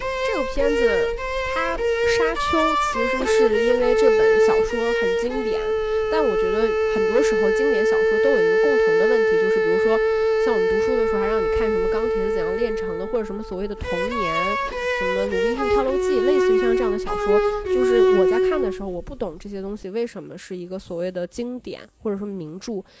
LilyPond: \new Staff \with { instrumentName = "viola" } { \time 4/4 \tempo 4 = 102 c''4 ais'4 c''4 ais'4 | d''4 c''8 a'8 ais'8 a'4. | ais'4 a'2.~ | a'1~ |
a'1~ | a'2.~ a'8 b'8 | cis''4 b'4 ais'8 gis'8 fis'4~ | fis'4 gis'4 fis'2 | }